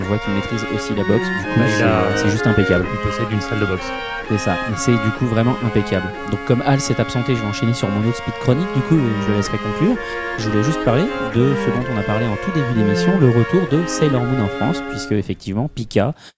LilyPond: <<
  \new Staff \with { instrumentName = "oboe" } { \time 4/4 \tempo 4 = 127 f''2 ais''4 gis''4 | fis''4 f''4 dis''4 f''4 | g''4 gis''4 f''4 dis''4 | fis''4 f''2.~ |
f''2. dis''4~ | dis''4 cis''4 dis''4 f''4 | dis''8 cis''8 c''4 cis''4 c''4 | cis''4 dis''4 f''2 | }
  \new Staff \with { instrumentName = "viola" } { \time 4/4 cis''2. c''4 | ais'4 gis'8 ais'8 c''4 cis''4~ | cis''4 dis''4 cis''4 c''4~ | c''4 cis''2.~ |
cis''1 | c''4 ais'4 gis'2 | ais'4 c''4. ais'8 a'4 | ais'4 gis'2. | }
  \new Staff \with { instrumentName = "cello" } { \time 4/4 ais'4 gis'4 fis'8 f'8 dis'4 | cis'8 dis'8 f'8 fis'8 gis'2 | ais'4 gis'2.~ | gis'1~ |
gis'4 ais'4 gis'4 ais'4 | gis'4 f'4 dis'4 cis'8 c'8 | ais4 f'2.~ | f'4 dis'4 cis'2 | }
  \new Staff \with { instrumentName = "cello" } { \time 4/4 ais8 c'8 cis'4 fis4 gis4 | ais8 c'8 cis'4 gis4 cis'4 | c'8 ais8 c'4 cis'4 gis4~ | gis4 cis'2.~ |
cis'8 c'8 ais4 gis4 g4 | gis4 ais4 c'4 cis'4 | g4 a4 ais4 f4 | ais4 c'4 cis'2 | }
>>